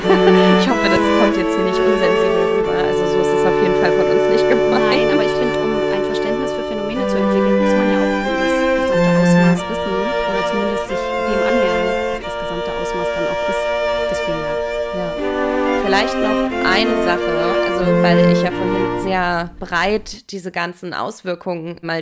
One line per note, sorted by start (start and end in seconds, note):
0.00 0.67 F#3
0.00 0.66 F#4
0.00 0.67 A4
0.00 0.68 D5
0.67 1.33 G#3
0.67 1.66 E4
0.67 1.34 B4
0.67 1.01 E5
1.01 1.31 D5
1.31 2.65 A3
1.31 6.94 A4
1.31 2.63 C#5
1.66 1.98 F#4
2.01 2.62 G4
2.62 6.95 D3
2.62 6.91 F#4
2.62 7.59 D5
6.94 8.26 G3
6.94 7.58 G4
6.94 8.23 B4
7.58 8.24 D4
7.58 8.91 G5
8.23 8.92 C4
8.23 8.92 E4
8.23 9.55 C5
8.91 9.58 F3
8.91 15.17 F4
8.91 9.55 A5
9.55 10.90 A#3
9.55 10.88 A#4
9.55 10.87 D5
10.88 12.20 A3
10.88 12.20 C5
10.88 12.20 F5
12.20 15.16 A#3
12.20 15.17 A#4
12.20 15.65 D5
15.17 15.87 B3
15.17 15.83 D4
15.17 16.49 G4
15.65 15.81 F5
15.83 17.14 C4
15.83 16.49 C4
15.83 16.49 D#5
16.49 17.14 A3
16.49 19.13 F4
16.49 16.83 F5
16.83 17.16 D#5
17.14 17.80 A#3
17.20 17.83 D5
17.81 18.46 F3
17.81 18.50 A3
17.81 18.49 C5
18.46 19.12 A#2
18.46 19.16 D4
18.46 19.16 A#4